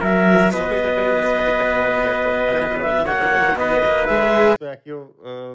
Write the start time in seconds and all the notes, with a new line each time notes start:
0.00 F#3 F#4 A#4 E5
0.51 B3 B4 D#5
2.81 E5
3.04 A#3 C#5 F#5
3.55 B3 B4 D#5
3.85 A#3
4.05 G#3 G#4 E5